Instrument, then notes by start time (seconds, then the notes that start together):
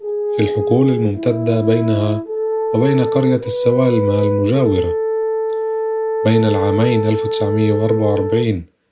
horn
0.00 G#4
1.13 E4
2.25 A4
3.41 B4
4.52 A4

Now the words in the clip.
في الحقول الممتدة بينها وبين قرية السوالمة المجاورة. بين العامين 1944